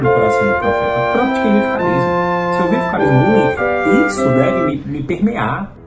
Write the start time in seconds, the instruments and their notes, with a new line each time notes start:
0.00 tuba A3, trombone F4, horn C5, trumpet F5
0.60 tuba A#3, horn D5, trumpet G5
1.19 tuba C4, trombone E4, horn C5
1.77 tuba F3, trombone F4, trumpet A5
2.70 trombone E4
2.94 tuba G3, trombone D4, horn B4, trumpet G5
3.26 tuba A3, horn C5
3.56 tuba B3, trombone G4, horn D5, trumpet F5
3.84 tuba G3, horn B4
4.16 tuba C4, horn C5, trumpet E5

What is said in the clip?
do coração do profeta, próprio de quem vive carisma. Se eu vivo carisma isso deve me, me permear,